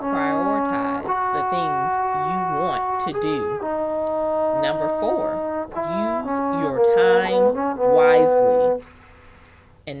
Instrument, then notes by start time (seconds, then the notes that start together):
trombone
0.00 C#4
1.07 F#4
3.12 G#4
3.61 D#4
5.75 E4
6.24 C#4
6.72 A#3
7.27 B3
7.53 C#4
7.75 B3